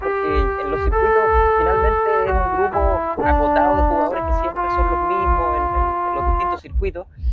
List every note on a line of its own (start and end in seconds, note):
0.01 0.91 G4
0.91 2.27 A4
2.27 2.72 F#4
2.72 3.18 E4
3.20 4.11 D4
4.11 4.55 E4
4.55 6.59 F4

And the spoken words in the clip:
Porque en los circuitos finalmente es un grupo acotado de jugadores que siempre son los mismos en, en- en los distintos circuitos